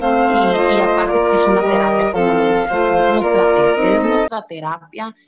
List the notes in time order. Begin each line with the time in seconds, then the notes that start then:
0.00 A3 C4 C5 F5
0.53 F4 D#5
1.06 A#3 A#4 D5
1.57 G3 G4 D#5
2.12 F3 C4 A4 F5
2.68 A3 F4 C5
3.19 A#3 A#4 D5
3.75 C4 D#4 D#5
4.02 A4